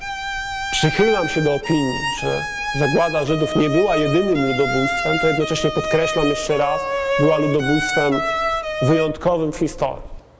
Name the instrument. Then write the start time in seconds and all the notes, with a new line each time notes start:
violin
0.00 G5
1.63 A#5
2.17 G#5
3.27 D#5
4.34 F5
5.40 D#5
6.49 C#5
7.59 F#5
8.11 E5
8.62 D#5